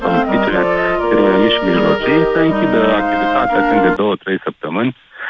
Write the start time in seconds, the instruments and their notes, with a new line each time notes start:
0.00 bassoon A3, clarinet C4, oboe C5, flute F5
0.24 bassoon G3, oboe A#4, flute D#5
0.46 bassoon F3, clarinet F4, flute D5
0.53 oboe A4
0.75 flute D#5
0.98 bassoon A#3, oboe A#4, flute D5
1.63 clarinet G4
1.72 bassoon G3, clarinet G#4
1.98 bassoon D#3, clarinet G4, flute D#5
2.47 bassoon G3, clarinet D#4
2.96 bassoon G#3, oboe C5, flute F5
3.48 bassoon A#3, clarinet D4, oboe A#4
3.74 oboe F4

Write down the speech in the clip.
sau micile, firmele mici și mijlocii să închidă activitatea timp de două, trei săptămâni.